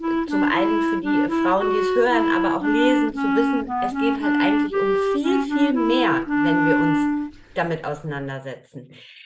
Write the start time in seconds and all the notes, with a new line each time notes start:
0.00 E4
0.27 D4
0.51 E4
1.02 D4
1.27 E4
1.57 F#4
2.07 E4
2.59 D4
3.12 C#4
3.65 B3
3.91 C#4
4.19 D4
4.70 G4
5.19 C#4
5.47 D4
5.72 E4
6.26 D4